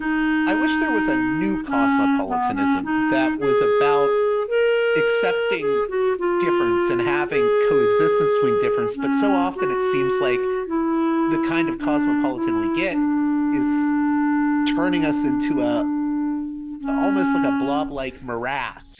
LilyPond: \new Staff \with { instrumentName = "clarinet" } { \time 4/4 \tempo 4 = 107 dis'2. cis'4 | b8 cis'8 dis'4 gis'2 | ais'2 gis'8 fis'8 f'4~ | f'4 gis'2. |
cis'4 fis'2 e'4~ | e'4 d'4 e'4 d'4~ | d'1~ | d'2 cis'2 | }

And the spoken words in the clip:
I wish there was a new cosmopolitanism that was about accepting difference and having coexistence between difference. But so often it seems like the kind of cosmopolitan we get is turning us into a almost like a blob like morass,